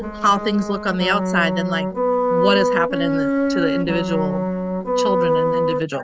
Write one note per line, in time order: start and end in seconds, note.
0.00 0.97 G#3
0.97 1.93 F#3
1.93 2.88 B3
2.88 3.84 C#4
3.87 4.83 F#3
4.83 5.80 B3